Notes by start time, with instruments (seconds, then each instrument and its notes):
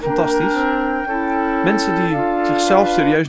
0.00 bassoon A#3, clarinet D4, oboe A#4, flute G5
0.52 bassoon C4
1.04 bassoon C#4, clarinet E4, oboe A4
2.11 bassoon D4, clarinet F4, flute F5
2.66 oboe B4